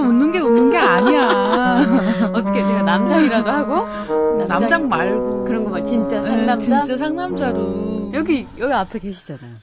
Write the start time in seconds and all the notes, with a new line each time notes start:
0.00 G#3
0.42 A#3
0.78 B3
1.63 F#3
2.43 G3
3.25 G#3
4.06 D#3
4.47 C#3
4.88 B2
5.68 C#3
7.28 F#2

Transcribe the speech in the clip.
웃는 게 웃는 게 아니야. 어떻게 제가 남장이라도 하고 남장이- 남장 말고 그런 거 말- 진짜 예, 상남자? 진짜 상남자로 여기 여기 앞에 계시잖아요.